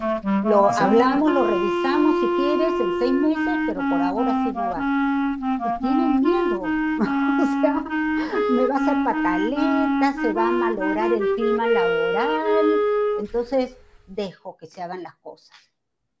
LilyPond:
\new Staff \with { instrumentName = "clarinet" } { \time 4/4 \tempo 4 = 145 a8 g8 a8 ais8 c'4 f'4~ | f'1 | dis'4 cis'4 c'4 ais8 cis'8~ | cis'4 c'8 ais8 c'4 f'4 |
dis'4 cis'2 dis'4 | gis'4 cis'4 dis'4 cis'4~ | cis'8 dis'8 f'4 dis'8 f'8 g'8 gis'8 | ais'2 gis'2 | }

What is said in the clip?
Lo hablamos, lo revisamos si quieres en seis meses, pero por ahora sí no va. Y tienen miedo. o sea, me va a hacer pataleta, se va a malograr el clima laboral. Entonces, dejo que se hagan las cosas.